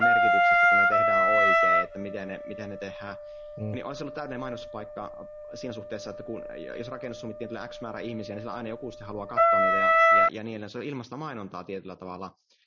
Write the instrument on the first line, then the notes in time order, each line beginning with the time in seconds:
trumpet
0.00 F5
0.91 E5
1.83 D5
9.36 E5